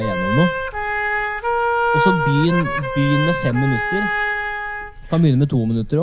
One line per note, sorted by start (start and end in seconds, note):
0.00 0.71 C5
0.72 1.42 G#4
1.42 2.47 A#4
2.47 2.63 C5
2.63 2.80 C#5
2.82 3.52 C5
3.53 4.94 G#4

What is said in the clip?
deg gjennom noe. Og så begynn, begynn med fem minutter. Kan begynne med to minutter